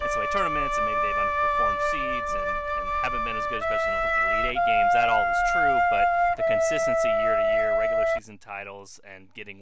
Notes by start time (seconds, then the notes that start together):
0.00 D5
3.60 E5
4.55 F5
6.37 E5